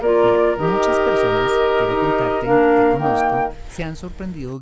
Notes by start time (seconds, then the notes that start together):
0.00 A#3 F4 A#4 D5
0.57 D#3 G4 D#5
1.89 D#4
2.44 A#3 D4 F5
2.97 D#3 A#3 G5